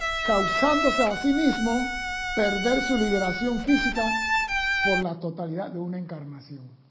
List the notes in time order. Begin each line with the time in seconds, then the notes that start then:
0.00 E5
1.10 F#5
3.67 G5
3.95 A5
4.48 G5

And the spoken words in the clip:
causándose a sí mismos perder su liberación física por la totalidad de una encarnación.